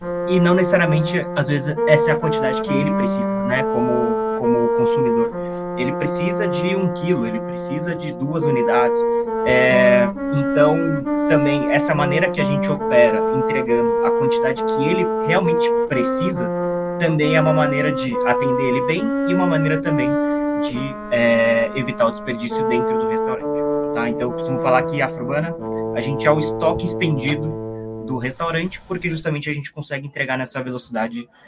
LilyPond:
\new Staff \with { instrumentName = "bassoon" } { \time 4/4 \tempo 4 = 68 f2 ais8 a8 g4 | a4 ais4 f2~ | f4. ais4 a8 g8 cis'8~ | cis'8 d'4 f8 g8 a4 ais8~ |
ais8 a4 ais8 c'8 f4 c'8~ | c'8 b4 cis'4 d'4 gis8~ | gis4. a4 d4 e8~ | e4 a,2. | }